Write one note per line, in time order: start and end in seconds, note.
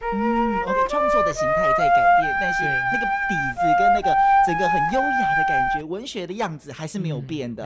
0.01 0.66 A#4
0.66 0.88 C5
0.89 1.33 D5
1.35 1.79 D#5
1.79 2.21 F5
2.21 3.55 G5
3.55 4.00 F5
4.02 4.46 G5
4.46 4.91 G#5
4.91 5.80 G5